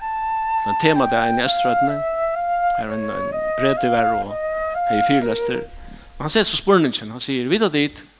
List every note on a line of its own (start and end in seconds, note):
0.00 0.94 A5
0.94 1.41 G5
1.43 1.88 F5
1.88 2.35 E5
2.35 2.83 F5
2.87 3.32 C#5
3.32 3.76 D#5
3.76 4.24 F5
4.28 4.74 D#5
4.74 5.21 F5
5.21 5.68 A#4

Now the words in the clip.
til en tema der inne i Østrødene. Her er en, en bred i vær og her i fyrlester. Og han sier så spørningen, han sier, vidda dit,